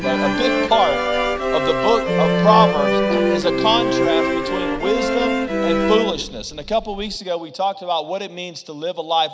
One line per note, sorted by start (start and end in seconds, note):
0.00 0.35 G3
0.00 0.69 D4
0.00 0.35 B4
0.00 0.68 G5
0.36 0.68 A3
0.36 0.70 C5
0.68 1.37 B3
0.68 2.05 G4
0.68 1.38 D5
0.68 1.38 F5
1.37 2.05 C4
1.37 2.75 C5
1.37 2.05 E5
2.05 2.73 F3
2.05 2.74 A4
2.05 3.41 D5
2.73 3.42 G3
2.73 3.08 G4
2.73 3.42 B4
3.09 3.42 F4
3.41 4.10 C3
3.41 4.44 E4
3.41 4.78 G4
3.41 4.77 C5
4.10 4.44 C4
4.45 4.79 A#3
4.45 4.80 D4
4.79 5.47 A3
4.79 5.48 C4
4.79 5.47 C5
4.79 5.47 F5
5.47 6.17 G3
5.47 6.17 E4
5.47 6.15 B4
5.47 6.15 E5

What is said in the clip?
But a big part of the book of Proverbs is a contrast between wisdom and foolishness. And a couple weeks ago, we talked about what it means to live a life